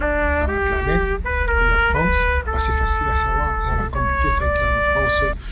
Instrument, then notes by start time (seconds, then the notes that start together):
trumpet
0.00 D4
0.47 G4
1.24 B4
1.47 A#4
1.94 B4
2.46 A4
3.94 C#5
4.40 D5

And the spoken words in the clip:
dans la planète, comme la France, bah, c'est facile à savoir. C'est Voilà. pas compliqué c'est qu'en France,